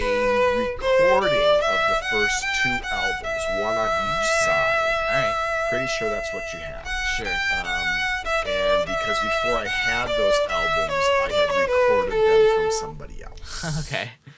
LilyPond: \new Staff \with { instrumentName = "violin" } { \time 4/4 \tempo 4 = 149 b'2 c''4 d''4 | e''4 fis''4 g''4 fis''4 | e''1~ | e''1~ |
e''4 fis''4 g''4 fis''4~ | fis''8 e''8 d''4 e''2 | fis''4 d''4 e''4 cis''4 | d''8 cis''8 b'4 a'2 | }